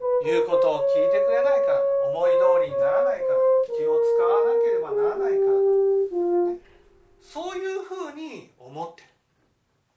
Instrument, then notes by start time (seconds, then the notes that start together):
horn
0.00 B4
0.23 A#4
0.47 C5
0.71 C#5
2.19 C5
2.68 C#5
3.19 C5
3.68 A#4
4.88 G#4
5.14 G4
6.11 F4